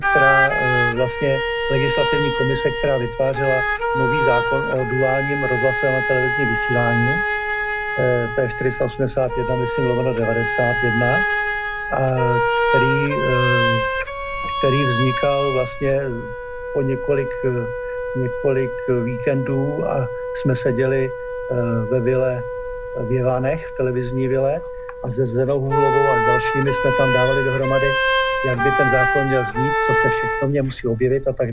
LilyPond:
\new Staff \with { instrumentName = "oboe" } { \time 4/4 \tempo 4 = 63 g'8 gis'8 ais'2~ ais'8 gis'8 | ais'4 gis'2.~ | gis'4.~ gis'16 ais'4 gis'4~ gis'16~ | gis'8. ais'4 c''4 cis''4~ cis''16~ |
cis''8. b'2.~ b'16~ | b'1~ | b'2. a'4 | b'4 c''4 g'4 a'4 | }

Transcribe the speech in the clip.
která vlastně legislativní komise, která vytvářela nový zákon o duálním rozhlasovém a televizním vysílání. To je 481, myslím, lomeno 91 a který, eh, který vznikal vlastně po několik, eh, několik víkendů a jsme seděli eh, ve vile v Jevanech, v televizní vile a se Zenou Hůlovou a s dalšími jsme tam dávali dohromady, jak by ten zákon měl znít, co se všechno mě musí objevit a tak